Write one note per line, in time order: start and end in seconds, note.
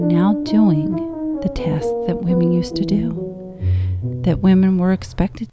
0.00 0.45 D4
0.46 0.91 D#4
0.91 1.12 E4
1.12 1.34 D#4
1.34 1.56 C#4
1.57 1.79 B3
1.79 2.24 A#3
2.27 2.70 B3
2.70 3.15 E3
3.15 3.59 F#3
3.59 4.02 F#2
4.02 4.47 B2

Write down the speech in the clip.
now doing the tasks that women used to do. That women were expected